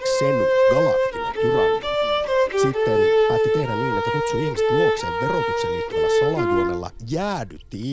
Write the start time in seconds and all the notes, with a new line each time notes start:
0.00 C5
1.11 A#4
1.35 A4
1.82 D5
2.26 C5
2.52 G4
2.73 A4
3.64 A#4
4.55 A4
4.98 A#4
5.91 A4
6.36 F4